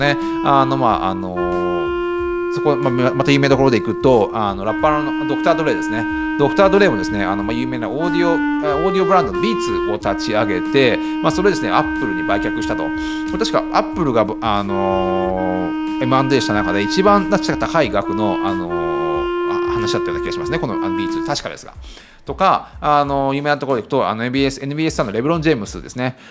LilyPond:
\new Staff \with { instrumentName = "clarinet" } { \time 4/4 \tempo 4 = 90 e'2 f'2~ | f'2. dis'4~ | dis'1 | d'4 g'4 f'4 dis'4~ |
dis'1~ | dis'2 f'4 dis'4~ | dis'2. e'4 | f'2. e'4 | }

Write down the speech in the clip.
ねあのまああのそこ、まあ、また有名どころでいくと、あのラッパーのドクター・ドレイですね。ドクター・ドレイもですね、あのまあ、有名なオーディオ、オーディオブランドのビーツを立ち上げて、まあ、それをですね、アップルに売却したと。確か、アップルが、あのー、M&A した中で一番高い額の、あのー、話だったような気がしますね、このビーツ、確かですが。とか、あの有名なところでいくと、NBS, NBS さんのレブロン・ジェームスですね。